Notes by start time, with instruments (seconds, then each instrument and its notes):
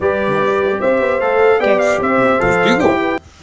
0.00 tuba G3, trombone G4, horn B4, trumpet D5
0.80 tuba C4, horn C5, trumpet E5
1.00 tuba B3
1.20 tuba A3, trombone A4, trumpet F5
1.58 tuba B3, trombone G4, horn D5, trumpet G5
1.78 trumpet F5
1.99 tuba C4, horn C5, trumpet E5
2.39 tuba F3, trombone A4, trumpet F5
2.79 tuba E4, trombone G4, trumpet G5
3.00 horn B4